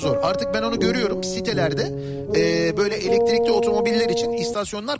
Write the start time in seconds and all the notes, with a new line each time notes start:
0.01 C#4
0.78 F#3
1.52 C#3
2.27 G#3
3.05 A#3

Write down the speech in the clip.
zor. Artık ben onu görüyorum sitelerde e, böyle elektrikli otomobiller için istasyonlar